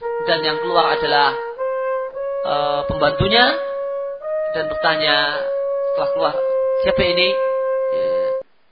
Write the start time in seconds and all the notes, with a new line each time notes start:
0.01 A#4
1.57 C5
2.13 C#5
4.21 D#5
5.30 C#5
6.32 C5